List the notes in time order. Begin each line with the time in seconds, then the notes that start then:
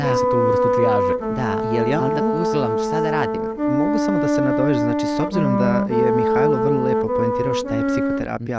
0.00 B3
1.20 A3
3.56 D4
5.30 G3
5.88 A3
7.05 B3
7.63 C#4